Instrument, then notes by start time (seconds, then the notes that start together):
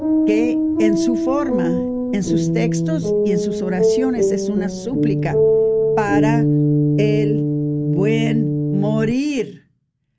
tuba
0.00 D#4
0.76 E4
1.47 B3
2.26 E3
3.02 G#3
3.77 A3
4.17 G3
4.55 F#3
4.92 D3
5.31 A3
6.08 D3